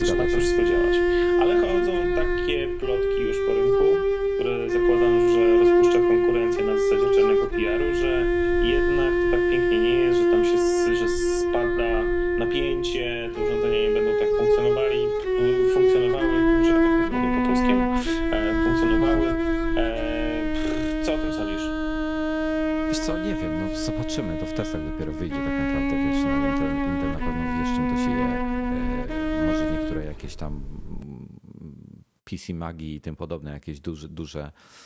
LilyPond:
\new Staff \with { instrumentName = "viola" } { \time 4/4 \tempo 4 = 64 f'2. g'4~ | g'4 f'2 g'4 | f'1~ | f'2~ f'16 gis'4.~ gis'16~ |
gis'16 fis'4 e'4 b4 e'8.~ | e'4~ e'16 dis'2~ dis'8.~ | dis'2. cis'4~ | cis'4 b2 dis'4 | }